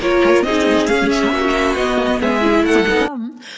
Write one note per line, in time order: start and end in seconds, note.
0.00 0.43 A#3
0.00 0.45 F4
0.00 0.45 A#4
0.00 0.42 C#5
0.42 0.87 C4
0.42 0.88 D#4
0.42 1.32 G#4
0.42 0.86 D#5
0.86 1.76 C#4
0.86 1.31 C#4
0.86 1.08 F5
1.09 1.75 E5
1.31 1.75 A#3
1.31 2.20 F#4
1.75 2.19 B3
1.75 2.40 B3
1.75 2.20 D#5
2.20 2.62 G#3
2.20 2.64 G#4
2.20 2.65 E5
2.40 2.84 E4
2.62 2.84 A3
2.62 3.08 A4
2.62 3.08 F#5
2.86 3.08 B3
2.86 3.08 D#4